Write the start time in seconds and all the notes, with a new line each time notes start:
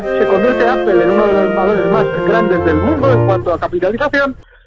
0.00 C4 G4 C5 D#5
0.23 A#3
0.43 A3 F4
0.86 A#3 A#4 D5
1.09 A3
1.28 G3 D#4 D#5
1.49 F4
1.71 F3 G4 D5
1.94 D#3 C5
2.14 F3 F4
2.56 F2 A4
2.78 D#4
2.98 A#2 D4 F4 A#4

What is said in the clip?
se convierte Apple en uno de los valores más grandes del mundo en cuanto a capitalización,